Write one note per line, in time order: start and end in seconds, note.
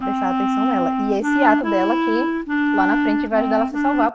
0.00 1.21 C4
1.21 1.62 D4
1.62 2.44 E4
2.46 3.28 D4
3.30 3.71 C4
3.71 4.09 D4